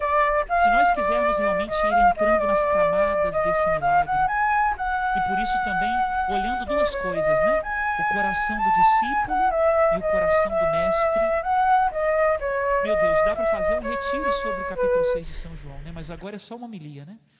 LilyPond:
\new Staff \with { instrumentName = "flute" } { \time 4/4 \tempo 4 = 126 d''4 f''4 d''4. dis''8 | f''8 dis''8 d''2 dis''4 | f''8 fis''8 gis''4 fis''2~ | fis''2 d''8 cis''8 dis''4 |
gis''2 a''4 gis''8 fis''8 | e''4 dis''4 e''2 | fis''4 dis''4 cis''4 dis''4 | e''8 dis''8 cis''2 b'4 | }